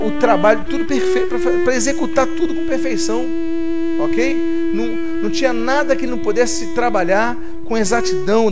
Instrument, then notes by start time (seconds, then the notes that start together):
viola
0.00 D4
0.66 E4
0.88 F#4
1.29 F4
1.73 E4
7.84 F#4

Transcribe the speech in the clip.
o trabalho tudo perfeito para executar tudo com perfeição, ok? não, não tinha nada que ele não pudesse trabalhar com exatidão,